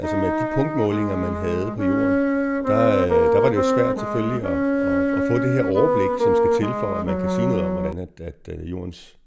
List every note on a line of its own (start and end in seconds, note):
0.02 0.89 D#4
0.89 1.76 G#3
1.76 2.63 C#4
2.63 3.07 C4
3.09 3.53 A#3
3.54 3.95 C4
3.95 4.39 G#3
4.42 5.74 C#4
5.74 6.18 B3
6.18 6.60 A#3
6.60 7.04 G#3
7.05 7.93 F#3